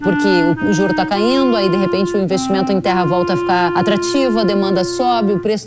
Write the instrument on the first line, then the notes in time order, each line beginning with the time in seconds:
clarinet
0.00 D4
0.55 D#4
1.12 F4
2.25 C4
2.82 F4